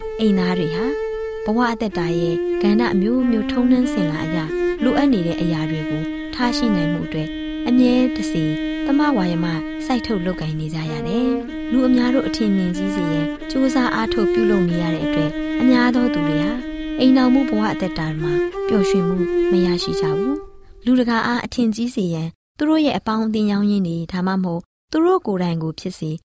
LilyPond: \new Staff \with { instrumentName = "viola" } { \time 4/4 \tempo 4 = 94 a'2. f'4~ | f'4 c'4 d'8 dis'8 f'8 d'8 | dis'2 d'4 dis'4~ | dis'1~ |
dis'4 ais4 dis'2 | d'4 dis'4 f'4 dis'8 d'8 | dis'4 d'4 dis'2~ | dis'8 f'8 g'4 f'4 g'4 | }